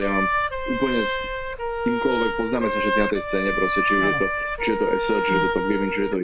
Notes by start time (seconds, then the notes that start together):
0.00 D5
0.50 C5
1.58 A#4
2.60 C5
3.14 D5
4.58 A#4